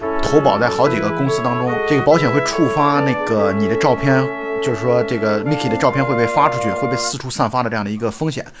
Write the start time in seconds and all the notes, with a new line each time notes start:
0.00 A3 C#4 E4 A4
0.22 G#3
0.41 F#3 F#4
0.63 A4
0.81 E3 E4 B4
1.02 G#4
1.25 A3 A4 C#5
1.66 G#3 F#4 D#5
1.89 F#3
2.10 G#3 E4 B4 E5
2.51 A3 A4 C#5
2.93 B3 D4 D5
3.16 G#4
3.35 A3 C#4 A4 E5
5.42 D4 F5
5.67 C4
5.88 A#3 F4 D5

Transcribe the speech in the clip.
投保在好几个公司当中，这个保险会触发那个你的照片。就是说，这个 Mickey 的照片会被发出去，会被四处散发的这样的一个风险，